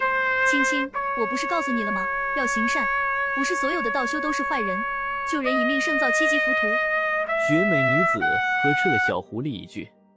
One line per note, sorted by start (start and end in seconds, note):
0.00 0.89 C5
0.94 5.44 C#5
5.44 7.26 D#5
7.27 8.18 E5
8.20 9.10 F#5